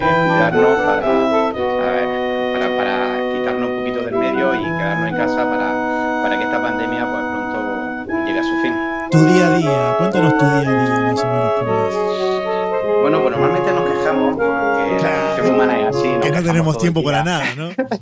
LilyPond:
<<
  \new Staff \with { instrumentName = "clarinet" } { \time 4/4 \tempo 4 = 117 g''4 fis''4 e''4 dis''4~ | dis''1 | e''8 fis''8 gis''4 fis''2~ | fis''2.~ fis''8. gis''16~ |
gis''4.~ gis''16 fis''4 e''4 fis''16~ | fis''8. gis''4 e''4 dis''4~ dis''16~ | dis''2 cis''2 | f''4 dis''2 cis''4 | }
  \new Staff \with { instrumentName = "saxophone" } { \time 4/4 b'4 a'4 g'8 a'8 b'4~ | b'1~ | b'1~ | b'1~ |
b'4.~ b'16 c''4 cis''4 c''16~ | c''16 cis''8 dis''4 cis''2~ cis''16~ | cis''8. c''4~ c''16 gis'2 | ais'2 gis'2 | }
  \new Staff \with { instrumentName = "saxophone" } { \time 4/4 e'8 d'8 c'8 d'8 e'4 fis'4~ | fis'1 | e'2 dis'2~ | dis'2.~ dis'8. e'16~ |
e'4.~ e'16 fis'4 gis'4 a'16~ | a'8. gis'2 a'8 gis'8 fis'16~ | fis'16 a'8. gis'8 fis'8 f'4. dis'8 | cis'2 c'4 f'4 | }
  \new Staff \with { instrumentName = "tuba" } { \time 4/4 e4 a8 b8 c'4 b4~ | b1 | g8 fis8 e4 b2~ | b2.~ b8. e'16~ |
e'4.~ e'16 dis'4 cis'4 dis'16~ | dis'16 cis'8 c'4 cis'4 fis4~ fis16~ | fis4 gis4 cis4 cis'8 c'8 | ais8 gis8 fis4 gis4 cis4 | }
>>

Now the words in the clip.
cuidarnos para, para, para quitarnos un poquito del medio y quedarnos en casa para para que esta pandemia pues pronto llegue a su fin. Tu día a día, cuéntanos tu día a día más o menos cómo es. Bueno, pues normalmente nos quejamos porque la condición humana es así. que no tenemos tiempo para nada, ¿no?